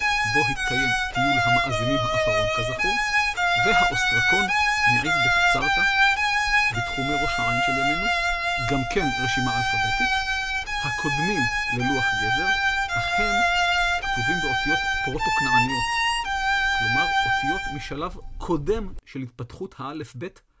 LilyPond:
\new Staff \with { instrumentName = "violin" } { \time 4/4 \tempo 4 = 107 gis''4 fis''4 f''4 dis''4~ | dis''4 gis''4 f''4 fis''4 | gis''4 f''4 g''4 gis''4 | f''1 |
g''2. gis''4~ | gis''4 g''2 f''4~ | f''4 g''2 a''4 | ais''4 g''2. | }